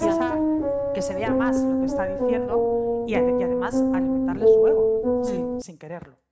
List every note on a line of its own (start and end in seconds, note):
0.00 0.29 E4
0.29 0.60 D#4
0.60 1.23 C#4
1.27 1.88 C4
1.88 2.19 C#4
2.19 2.49 B3
2.49 3.12 A#3
3.13 3.72 B3
3.72 4.34 C4
4.40 5.03 A3
5.03 5.62 B3